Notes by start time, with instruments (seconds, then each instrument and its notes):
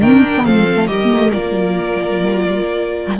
0.00 double bass D#3, viola D4, violin A#4 G5
0.44 double bass F3, viola C4, violin A4 F5
0.86 double bass G3, viola G4, violin A#4 D#5
1.09 double bass A3
1.32 double bass A#3, viola F4, violin D5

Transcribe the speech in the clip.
un fantasma desencadenado, a